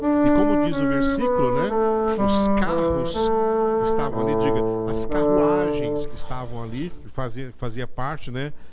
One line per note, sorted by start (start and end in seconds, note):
0.00 0.70 D4
0.70 1.18 C#4
1.18 1.67 B3
1.68 2.16 A3
2.16 2.64 G3
2.64 3.13 E3
3.13 4.10 A3
4.10 5.07 A2
5.08 6.04 D3